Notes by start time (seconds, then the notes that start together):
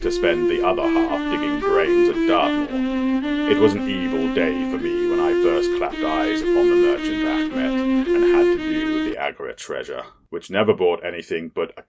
0.02 F4
0.82 E4
1.09 D4
1.61 G4
1.85 F4
2.14 E4
2.40 D4
2.69 C4
3.22 D4
3.75 C4
4.80 F4
5.92 D#4
6.42 F4
6.96 D#4
7.50 C4
8.06 F4
8.57 D#4